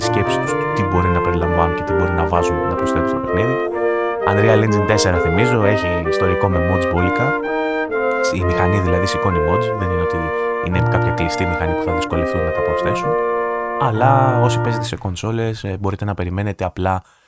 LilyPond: <<
  \new Staff \with { instrumentName = "trumpet" } { \time 4/4 \tempo 4 = 129 d''2 c''4 d''4 | ais'4 a'4 g'4 dis''4 | d''4 dis''4 c''4 f''4 | dis''4 d''4 dis''4 f''4 |
g''4 f''4 dis''4 d''4 | c''4 d''2 ais'4 | f''4 g''8 f''8 dis''2 | d''2 ais'2 | }
  \new Staff \with { instrumentName = "horn" } { \time 4/4 f'4 ais'4 a'2 | g'4 f'4 e'4 f'4~ | f'4 g'4 dis'4 gis'4 | g'8 a'8 b'4 c''4 ais'4~ |
ais'4 c''4 a'4 ais'4 | c''4 ais'2 f'4 | ais'2 c''2 | ais'2 f'2 | }
  \new Staff \with { instrumentName = "trombone" } { \time 4/4 d'8 dis'8 f'2 d'4~ | d'4 c'2. | ais2 gis8 ais8 c'8 d'8 | dis'4 g'2 f'4 |
dis'4 c'4 f'2~ | f'2. d'4~ | d'4 dis'8 f'8 g'4 f'4~ | f'2 d'2 | }
  \new Staff \with { instrumentName = "tuba" } { \time 4/4 ais,8 c8 d8 dis8 f4 fis4 | g4 a8 ais8 c'4 a4 | ais4 g4 gis4 a8 ais8 | c'4 g4 c'4 d'4 |
dis'4 a4 f4 ais4 | a4 ais2 ais,4 | ais4 dis'8 d'8 c'8 ais8 a8 f8 | ais2 ais,2 | }
>>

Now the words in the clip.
σκέψη τους του τι μπορεί να περιλαμβάνουν και τι μπορεί να βάζουν να προσθέτουν στο παιχνίδι. Unreal Engine 4 θυμίζω έχει ιστορικό με mods μπόλικα. Η μηχανή δηλαδή σηκώνει mods, δεν είναι ότι είναι κάποια κλειστή μηχανή που θα δυσκολευτούν να τα προσθέσουν. Αλλά όσοι παίζετε σε κονσόλες ε, μπορείτε να περιμένετε απλά